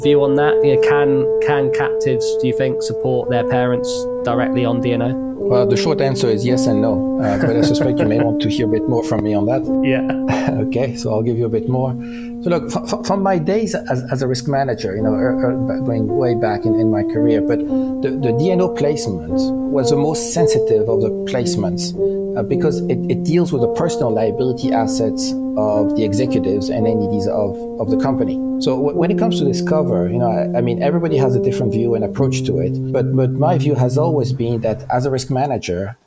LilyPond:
\new Staff \with { instrumentName = "tuba" } { \time 4/4 \tempo 4 = 56 a2. b4 | c'4 g4 c'4 d'4 | dis'4 c'4 ais2~ | ais2 c'4 f'8 e'8 |
d'8 c'8 ais4 c'8 ais8 a8 g8 | f8 g8 f4 ais4 c'4 | d'8 c'8 ais4 c'4 f4~ | f4 g4 c2 | }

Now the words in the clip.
view on that? You know, can can captives, do you think, support their parents directly on D&O? Well, the short answer is yes and no, uh, but I suspect you may want to hear a bit more from me on that. Yeah. okay, so I'll give you a bit more. So look, f- from my days as, as, a risk manager, you know, er, er, going way back in, in my career, but the, the D&O placement was the most sensitive of the placements uh, because it, it, deals with the personal liability assets of the executives and entities of, of the company. So w- when it comes to this cover, you know, I, I, mean, everybody has a different view and approach to it. But but my view has always been that as a risk manager,